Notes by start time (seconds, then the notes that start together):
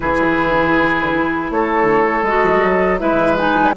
0.00 E3 E4 G#4 B4
1.50 A3 A4 C#5
2.22 G#3 F#4 D#5
2.64 F#3
2.98 G#3 E4 B4 E5
3.37 D#4 G#5